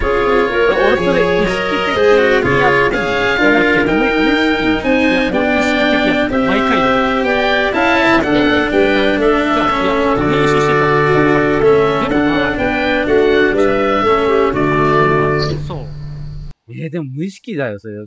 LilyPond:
<<
  \new Staff \with { instrumentName = "oboe" } { \time 4/4 \tempo 4 = 124 cis''2. dis''4~ | dis''4 cis''4 f''2 | g''2 gis''4 g''4~ | g''4 e''2 g''4 |
a''4 fis''4 g''4 e''4~ | e''4 d''2. | e''4 fis''4 g''4 fis''4 | e''2 d''2 | }
  \new Staff \with { instrumentName = "clarinet" } { \time 4/4 gis'4 ais'8 c''8 cis''2 | c''4 gis'4 cis''4 ais'4~ | ais'2 c''4 d''4~ | d''4 c''2 d''4 |
f''8 e''8 a'4 b'4 a'4~ | a'1~ | a'2 b'4 fis'4 | b'4 a'8 g'8 fis'2 | }
  \new Staff \with { instrumentName = "cello" } { \time 4/4 f'4. fis'8 gis'4 ais'4 | gis'8 fis'8 f'4 gis'4 f'4 | dis'2. d'4~ | d'4 g'2. |
e'4 d'2. | cis'4 fis'2. | cis'4 d'2.~ | d'4 cis'4 a2 | }
  \new Staff \with { instrumentName = "tuba" } { \time 4/4 cis'8 c'8 ais4 f4 fis4 | gis4 cis4 cis'4 d'4 | dis'2 c'4 b4~ | b4 c'2 b4 |
cis'4 d'4 g4 a4~ | a4 d2 d'4 | a4 d'8 cis'8 b4 a4 | g4 a4 d2 | }
>>